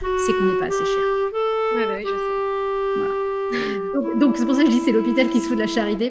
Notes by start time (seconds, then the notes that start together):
0.02 F#4
0.67 G4
1.31 A4
2.03 G4
4.00 E4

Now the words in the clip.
c'est qu'on n'est pas assez cher. Ouais, bah oui, je sais. Voilà. Donc c'est pour ça que je dis c'est l'hôpital qui se fout de la charité,